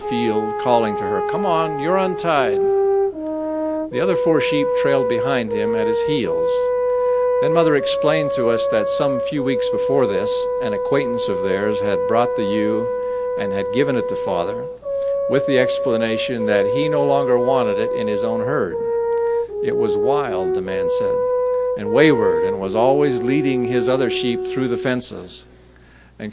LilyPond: \new Staff \with { instrumentName = "horn" } { \time 4/4 \tempo 4 = 77 gis'2. g'4 | dis'4 b'2 ais'4 | b'2 cis''2 | b'1~ |
b'2. cis''4~ | cis''4 b'2. | ais'4 gis'4 fis'8 b'4. | ais'4 fis'2. | }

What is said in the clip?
field, calling to her, Come on, you're untied. The other four sheep trailed behind him at his heels. Then Mother explained to us that some few weeks before this, an acquaintance of theirs had brought the ewe and had given it to Father with the explanation that he no longer wanted it in his own herd. It was wild, the man said, and wayward, and was always leading his other sheep through the fences and